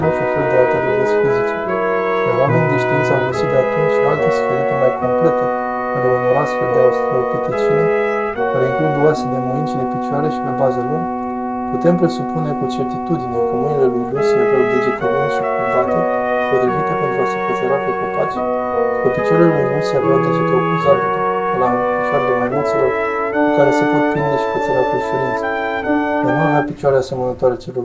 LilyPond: <<
  \new Staff \with { instrumentName = "trumpet" } { \time 4/4 \tempo 4 = 72 b'2 cis''4 b'4 | e''2 dis''2~ | dis''4 e''4 fis''4 dis''4~ | dis''1~ |
dis''4 e''4 fis''8 e''8 dis''4 | cis''2 dis''2 | cis''2 d''4 e''4 | fis''4 a''4. g''8 fis''8 g''8 | }
  \new Staff \with { instrumentName = "horn" } { \time 4/4 fis'4 gis'4 ais'4 fis'4 | b'4 cis''4 b'2~ | b'2 cis''4 b'4~ | b'1~ |
b'2 cis''4. b'8 | ais'2 b'2~ | b'4 ais'4 b'4 a'4~ | a'1 | }
  \new Staff \with { instrumentName = "trombone" } { \time 4/4 dis'4. e'4. dis'4 | gis'4 fis'2.~ | fis'4 gis'4 fis'2~ | fis'1~ |
fis'4 gis'4 fis'2~ | fis'2. gis'4~ | gis'4 fis'2 e'4 | d'4 e'8 d'8 e'4 d'4 | }
  \new Staff \with { instrumentName = "tuba" } { \time 4/4 b8 ais8 gis4 fis4 b,4 | gis4 ais4 b2 | ais4 gis4 ais4 b4~ | b1 |
ais4 gis4 ais4 b4 | fis2 b8 ais8 gis8 fis8 | e4 fis4 b4 cis'4 | d'4 cis'2 d'4 | }
>>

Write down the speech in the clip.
niciun fel de alte dovezi fizice, iar oamenii de știință au găsit de atunci alte schelete mai complete ale unor astfel de australopitecine, care includ oase de mâini și de picioare și pe baza lor, putem presupune cu certitudine că mâinile lui Lucy aveau degete lungi și curbate, potrivite pentru a se cățăra pe copaci, și că picioarele lui Lucy aveau degete opozabile, ca la picioarele maimuțelor, cu care se pot prinde și cățăra cu ușurință. Ea nu avea picioare asemănătoare celor